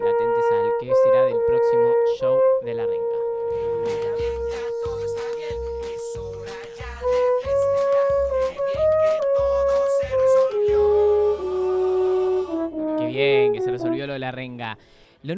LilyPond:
\new Staff \with { instrumentName = "horn" } { \time 4/4 \tempo 4 = 137 ais'2 c''4 ais'4~ | ais'4 c''4 ais'2~ | ais'1~ | ais'1 |
b'4 cis''2 c''8 cis''8 | dis''4 cis''2 c''4 | gis'2 fis'2~ | fis'8 e'8 dis'4 gis'4 fis'8 e'8 | }